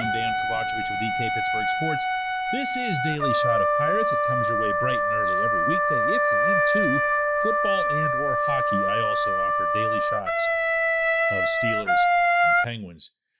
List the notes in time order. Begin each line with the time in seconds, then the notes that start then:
0.00 F#5
3.19 D5
10.25 E5
11.86 F5